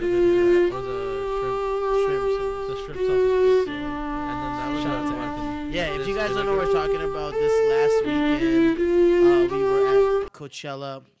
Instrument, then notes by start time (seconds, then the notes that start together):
viola
0.00 F4
0.71 G4
2.95 F#4
3.66 D4
5.86 G4
7.31 A4
8.04 D4
8.39 E4
8.77 F4
9.49 G4